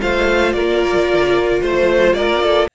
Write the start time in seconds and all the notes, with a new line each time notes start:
0.00 A3 F4 C5 F5
0.52 A#3 A#4 D5
1.61 A3 C5
2.13 A#3 A#4 D5
2.43 A4